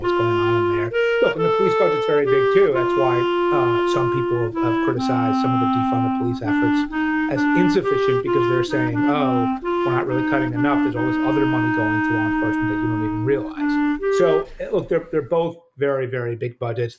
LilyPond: \new Staff \with { instrumentName = "clarinet" } { \time 4/4 \tempo 4 = 133 f'2 ais'4 a'4~ | a'4 g'4 f'2~ | f'2 e'4 c'4~ | c'2~ c'16 d'4 dis'8.~ |
dis'16 d'4 g'4 f'4 dis'8 d'16~ | d'16 c'4 f'4 dis'4 d'8.~ | d'16 dis'2.~ dis'8.~ | dis'2 d'4 g'4 | }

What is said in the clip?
what's going on in there. Look, and the police budget's very big too. That's why uh, some people have criticized some of the defund the police efforts as insufficient because they're saying, oh, we're not really cutting enough. There's all this other money going to law enforcement that you don't even realize. So eh, look, they're they're both very very big budgets.